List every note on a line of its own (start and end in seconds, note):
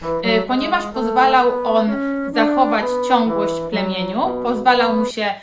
0.01 0.22 E3
0.22 0.45 F#3
0.47 0.93 G#3
0.93 1.39 A3
1.39 1.85 B3
1.86 2.33 C#4
2.33 2.79 D4
2.79 3.25 B3
3.25 3.71 E3
3.71 4.17 F#3
4.21 4.65 B2
4.65 5.11 B3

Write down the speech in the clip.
e, ponieważ pozwalał on zachować ciągłość plemieniu, pozwalał mu się